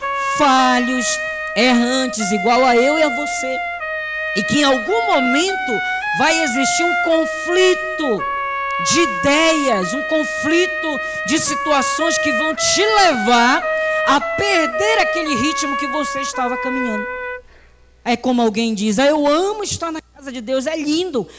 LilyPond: \new Staff \with { instrumentName = "trumpet" } { \time 4/4 \tempo 4 = 110 cis''4 dis''2. | f''2. dis''4~ | dis''4 f''4 fis''4 gis''8 fis''8 | f''4 dis''2 cis''4~ |
cis''2 dis''2~ | dis''4 cis''4 dis''4 e''4 | fis''4 dis''4 e''4 dis''4 | cis''2 b'2 | }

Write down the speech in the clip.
falhos, errantes, igual a eu e a você. E que em algum momento vai existir um conflito de ideias, um conflito de situações que vão te levar a perder aquele ritmo que você estava caminhando. É como alguém diz: ah, Eu amo estar na casa de Deus, é lindo.